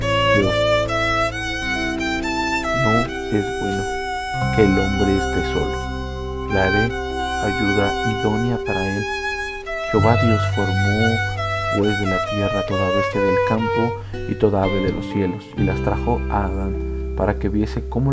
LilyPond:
\new Staff \with { instrumentName = "violin" } { \time 4/4 \tempo 4 = 137 cis''4 d''4 e''4 fis''4~ | fis''8 g''8 a''4 e''4 fis''4~ | fis''1~ | fis''2~ fis''8. g''4 fis''16~ |
fis''2.~ fis''8. gis''16~ | gis''2 e''2 | fis''2 e''4 fis''8 e''8 | dis''4 cis''4 b'4 ais'4 | }